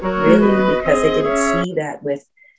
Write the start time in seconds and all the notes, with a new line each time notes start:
0.00 F#3 F#4 A#4 C#5
0.39 B3 B4 D#5
0.83 C4 G#4 D#5
1.23 C#4 C#5 E5